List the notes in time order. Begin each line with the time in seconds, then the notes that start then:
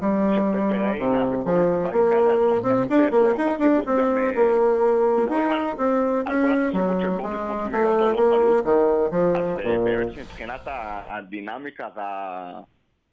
0.00 G3
0.98 C3
1.44 F3
1.92 A#3
2.62 C4
2.89 D4
3.10 A#3
3.37 D#4
3.59 D4
3.86 C4
4.35 A#3
5.28 D#4
5.77 C4
6.27 C#4
6.72 F#3
7.22 G#3
7.71 A3
8.15 A#3
8.64 D#3
9.10 F3
9.63 A#2